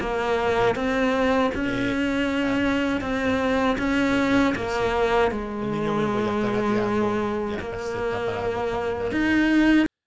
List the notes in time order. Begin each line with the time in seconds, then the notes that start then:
0.00 A#3
0.75 C4
1.54 C#4
3.00 C4
3.78 C#4
4.55 A#3
5.31 G#3
7.59 A#3
9.11 D#4